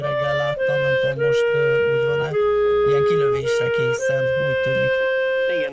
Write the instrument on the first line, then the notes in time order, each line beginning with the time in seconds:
clarinet
0.00 D5
0.56 C5
1.16 A#4
2.30 G#4
3.41 A#4
3.98 C5